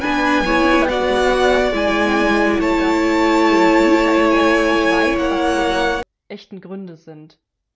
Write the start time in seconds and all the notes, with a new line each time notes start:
0.00 B3 D4 B4 G#5
0.45 E4 C#5
0.88 F#4 D5 F#5
1.72 G#3 E4 G#5
2.59 A3 C#5 A5
4.30 G#5
5.17 A#3 F#5